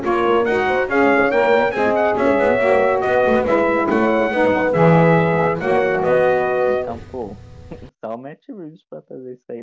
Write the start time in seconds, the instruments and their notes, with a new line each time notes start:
0.00 double bass A#3, saxophone F4, horn A#4, trumpet C#5
0.45 double bass D#4, saxophone F#4, trumpet F#5
0.66 horn C5
0.88 double bass C#4, saxophone G#4, horn C#5, trumpet F5
1.31 double bass A#3, saxophone A#4, trumpet G5
1.71 double bass C4, saxophone G#4, horn D#5, trumpet G#5
1.95 trumpet F#5
2.16 double bass C#4, horn C#5, trumpet E5
2.38 double bass B3
2.58 double bass A#3, saxophone F#4
3.00 double bass B3, horn B4, trumpet D#5
3.26 double bass A3
3.35 double bass B3
3.44 double bass G#3, saxophone E4, trumpet E5
3.90 double bass A3, horn C#5, trumpet F#5
4.31 double bass B3, saxophone D#4, horn B4
4.72 double bass E3, saxophone G#4, trumpet E5
5.59 double bass A#3, saxophone F#4, horn C#5, trumpet F#5
6.01 double bass B3, horn B4, trumpet D#5